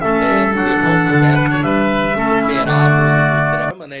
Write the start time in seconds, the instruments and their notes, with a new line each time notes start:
0.00 double bass A3, clarinet C#4, oboe A4, trumpet E5
0.27 double bass G3
0.52 double bass F#3, clarinet D4, trumpet F#5
0.81 double bass E3
1.10 double bass D3
1.34 oboe B4
1.51 oboe C#5
1.62 double bass G3, oboe B4, trumpet E5
2.14 double bass A3, clarinet C#4, oboe A4
2.41 oboe E4
2.65 double bass D3, clarinet A3, oboe F#4, trumpet D5